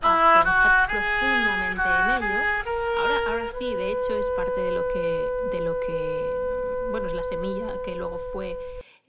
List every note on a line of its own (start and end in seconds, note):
0.02 0.44 E4
0.44 0.87 F#4
0.87 1.75 G#4
1.76 2.20 F#4
2.20 2.64 G#4
2.65 3.53 A#4
3.53 8.81 B4